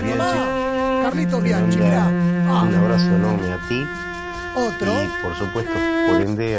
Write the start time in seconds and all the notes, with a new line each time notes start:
0.00 C4
1.12 F3
3.39 F4
5.66 E4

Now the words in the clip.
nomás. Carlitos Bianchi, mirá. Ah, Un abrazo enorme a ti otro. y, por supuesto, por ende,